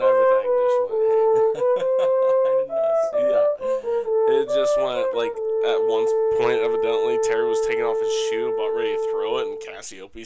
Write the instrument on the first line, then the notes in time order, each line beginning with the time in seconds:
horn
0.00 C5
0.43 B4
0.89 A4
1.57 B4
1.77 C5
2.69 E5
3.12 D5
3.59 C5
3.83 A#4
4.04 A4
4.46 D5
4.94 C5
5.13 A#4
5.34 A4